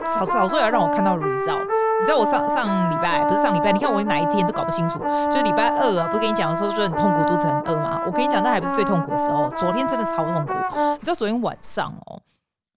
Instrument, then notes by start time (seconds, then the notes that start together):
trombone
0.00 E4
0.28 F4
0.49 E4
0.69 D4
1.21 G4
1.68 A4
2.16 D4
2.65 E4
3.10 D4
3.83 C#4
4.05 D4
4.52 E4
5.02 D4
5.95 E4
6.94 D4
7.64 E4
8.11 D4
8.61 C#4
9.08 D4
9.51 E4
10.47 F#4
10.74 D4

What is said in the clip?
少少说也要让我看到 result。你知道我上上礼拜不是上礼拜？你看我哪一天都搞不清楚。就是礼拜二啊，不是跟你讲的时候说很痛苦，肚子很饿吗？我跟你讲，那还不是最痛苦的时候。昨天真的超痛苦。你知道昨天晚上哦，